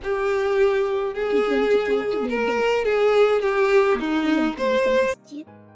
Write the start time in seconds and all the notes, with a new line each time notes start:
0.03 G4
1.14 G#4
2.29 A#4
2.84 G#4
3.41 G4
3.99 D#4
4.57 C5